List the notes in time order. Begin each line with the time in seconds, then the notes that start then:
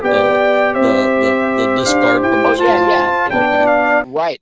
0.00 B3 G4 D5 G5
0.74 C4 C5 E5
1.84 D4 F5
2.22 E4 G5
2.56 F4 A5
3.30 B3 D4 D5 G5
3.66 F5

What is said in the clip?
the the the, the discard from Oh, yeah, can yeah, openers? and it- okay. Right,